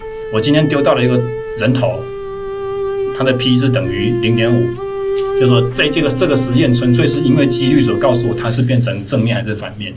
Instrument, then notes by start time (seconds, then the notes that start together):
viola
0.00 A4
1.90 G4
3.82 F4
4.76 G4
5.72 C4
6.64 F4